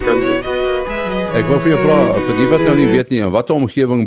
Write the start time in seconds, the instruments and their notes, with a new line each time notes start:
0.00 cello B2, viola D#4, violin F#4 B4
0.21 viola E4, violin C#5
0.41 cello B3, viola F#4, violin B4 D#5
0.63 cello A#3
0.85 cello G#3, viola G#4, violin E5
1.04 cello F#3, violin D#5
1.30 cello E3, violin C#5
1.70 cello F#3, viola F#4, violin A#4
1.91 viola E4
2.12 cello B2, viola D#4, violin F#4 B4
2.56 cello E3, viola E4, violin G#4
2.79 cello F#3, violin A4